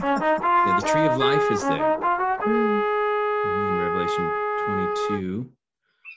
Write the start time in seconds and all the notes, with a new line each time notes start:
0.01 C#4
0.20 D#4
0.42 F4
0.83 D#4
1.19 G#4
1.60 C#4
1.78 D#4
2.02 F4
2.19 F#4
2.41 G#4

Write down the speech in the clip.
yeah, the tree of life is there. Mm. Mm-hmm. In Revelation 22,